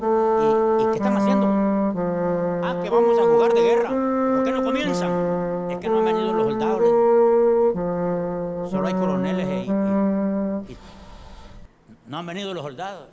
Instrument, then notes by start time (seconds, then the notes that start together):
bassoon
0.00 A3
0.98 G3
1.94 F3
2.89 A#3
3.87 C4
4.83 F3
5.84 A3
6.77 A#3
7.73 F3
8.70 F#3
9.65 G3